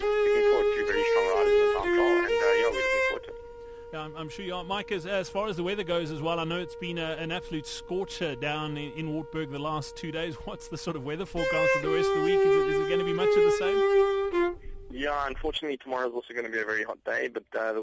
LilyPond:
\new Staff \with { instrumentName = "violin" } { \time 4/4 \tempo 4 = 132 gis'2 ais'4 gis'4 | f'4 ais'4 c''4 ais'4~ | ais'1~ | ais'1~ |
ais'1~ | ais'1~ | ais'4 c''4 g'2~ | g'4 gis'4 g'4. f'8 | }